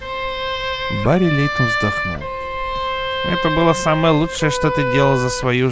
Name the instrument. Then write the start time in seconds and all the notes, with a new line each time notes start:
oboe
0.00 C5
1.08 D5
2.20 C5
4.39 B4